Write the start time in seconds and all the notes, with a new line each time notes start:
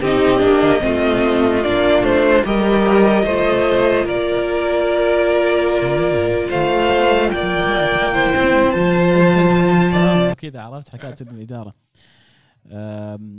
0.00 C4 D#4 G4 D#5
0.38 A#3 D4
0.79 A3 C4 F4
1.63 A#3 D4 D5
2.02 A3 C5
2.44 G3 G4 A#4 D#5
3.24 A3 F4 C5
4.04 A#3 A#4 D5
6.48 A3 C5 F5
7.30 A#3 D5 G5
8.13 E4 C5
8.35 C4
8.71 F3 F4 A5
9.91 D5